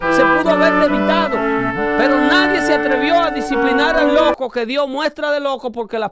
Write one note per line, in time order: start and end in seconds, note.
0.00 0.43 E3
0.00 0.41 E4
0.00 0.44 G4
0.00 0.42 B4
0.41 0.86 F#3
0.41 1.28 D4
0.41 0.86 A4
0.41 0.86 D5
0.86 1.29 G3
0.86 1.30 B4
0.86 1.73 E5
1.29 1.72 A3
1.29 1.75 C#4
1.29 3.47 A4
1.74 3.49 D3
1.74 3.47 D4
1.74 3.91 F#5
3.47 3.90 A#3
3.47 3.91 C#4
3.47 4.12 F#4
3.90 4.33 B3
3.90 4.15 D4
3.90 4.34 D5
4.12 4.34 E4
4.12 4.33 B4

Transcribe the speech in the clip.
se pudo haber evitado. Pero nadie se atrevió a disciplinar al loco que dio muestra de loco porque las